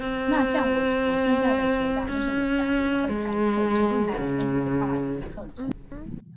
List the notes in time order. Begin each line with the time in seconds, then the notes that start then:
0.00 C4
2.07 C#4
3.08 G#3
4.17 C#3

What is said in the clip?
那像我我现在的斜杠，就是我假日我会开课，就是开 SS BARS 的课程，嗯、